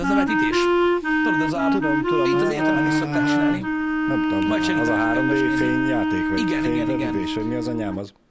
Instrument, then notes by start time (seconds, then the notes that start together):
clarinet
0.01 C#4
0.26 D#4
0.50 F4
1.01 D#4
1.54 C#4
1.79 D#4
2.02 F4
2.55 D#4
3.08 D4
3.60 D#4